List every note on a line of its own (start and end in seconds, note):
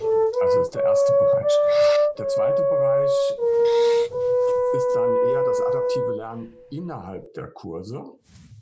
0.00 0.32 A4
0.32 0.68 B4
0.73 1.42 C#5
1.42 2.13 D5
2.15 3.38 C#5
3.38 4.09 A#4
4.11 6.25 B4